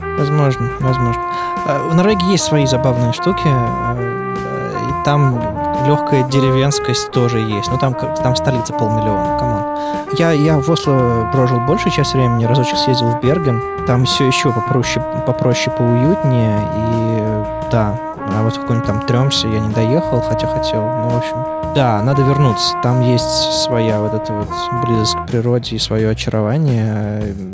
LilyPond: \new Staff \with { instrumentName = "trombone" } { \time 4/4 \tempo 4 = 76 g'4 f'2 dis'4 | f'4 g'4 f'8. dis'16 d'4 | c'8 gis'8 g'8 f'8 dis'4 d'4~ | d'8. g'4 f'2 d'16~ |
d'8. g'4 f'4 dis'4~ dis'16~ | dis'2. cis'4~ | cis'4 dis'2. | f'4 dis'2 f'4 | }